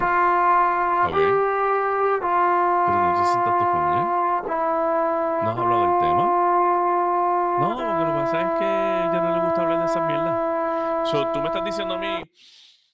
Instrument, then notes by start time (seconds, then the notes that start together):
trombone
0.00 F4
1.12 G4
2.21 F4
4.47 E4
5.56 F4
7.78 E4